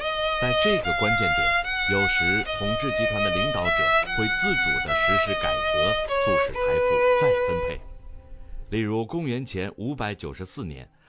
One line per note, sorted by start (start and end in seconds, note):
0.00 0.81 D#5
0.84 1.63 F5
1.63 2.44 F#5
2.45 3.64 D#5
3.64 4.04 E5
4.05 4.86 F#5
4.87 5.26 E5
5.26 6.07 D#5
6.07 6.48 C#5
6.53 7.75 B4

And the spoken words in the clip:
在这个关键点，有时统治集团的领导者会自主的实施改革，促使财富再分配。例如，公元前五百九十四年，